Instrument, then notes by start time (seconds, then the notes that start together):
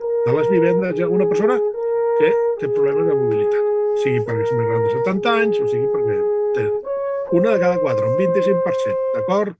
horn
0.00 A#4
0.88 G#4
1.73 A#4
2.57 G#4
4.25 A#4
5.12 G#4
6.83 C#5
7.27 C5